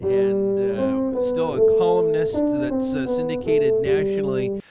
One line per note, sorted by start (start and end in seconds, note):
0.01 0.77 G3
0.77 1.14 C4
1.14 1.52 B3
1.55 2.32 A3
2.33 2.69 D4
2.69 3.05 C4
3.05 3.44 B3
3.46 3.84 A3
3.84 4.60 G3